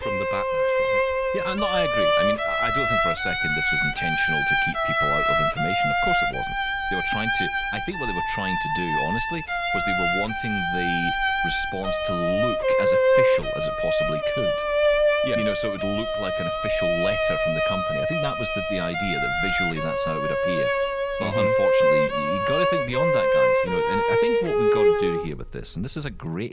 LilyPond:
\new Staff \with { instrumentName = "violin" } { \time 4/4 \tempo 4 = 76 c''2 d''4 e''4 | fis''4 g''4 e''4 f''4 | g''2 a''2 | f''4 g''2 dis''4 |
c''4 dis''4 d''2 | dis''1 | f''4 cis''2 c''4 | cis''4 c''4 ais'4 gis'4 | }